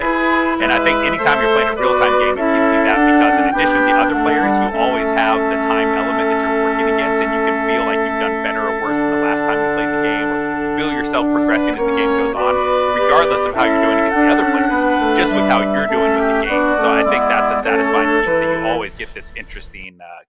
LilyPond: <<
  \new Staff \with { instrumentName = "flute" } { \time 4/4 \tempo 4 = 102 b'4 e''2 d''4 | e''4 fis''4 g''4 fis''4 | e''1~ | e''2. fis''4~ |
fis''1~ | fis''4 d''2 e''4 | fis''2 e''2 | d''2 cis''4 b'4 | }
  \new Staff \with { instrumentName = "oboe" } { \time 4/4 gis'4 b'4 c''4 b'4 | a'2 g'4 a'4~ | a'1~ | a'1~ |
a'2.~ a'8 b'8 | cis''4 b'2 a'4~ | a'4 b'2 a'8 g'8 | fis'4 e'4 a'2 | }
  \new Staff \with { instrumentName = "clarinet" } { \time 4/4 e'2 a'4 fis'4 | e'4 d'8 cis'8 d'2 | cis'1~ | cis'2. d'4~ |
d'1 | cis'4 fis'4 g'4 e'4 | d'2. cis'4 | d'8 cis'8 b4 cis'8 d'8 e'4 | }
  \new Staff \with { instrumentName = "bassoon" } { \time 4/4 e'4 gis4 a4 b4 | cis'4 d'4 b4 a8 g8 | a1~ | a2. d4~ |
d2. d'4 | ais4 b2 cis'4 | d'8 cis'8 b8 a8 g4 a4 | b8 a8 gis4 a4 e4 | }
>>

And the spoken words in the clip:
it. And I think anytime you're playing a real time game, it gives you that because in addition to the other players, you always have the time element that you're working against, and you can feel like you've done better or worse than the last time you played the game, or feel yourself progressing as the game goes on, regardless of how you're doing against the other players, just with how you're doing with the game. And so I think that's a satisfying piece that you always get this interesting uh,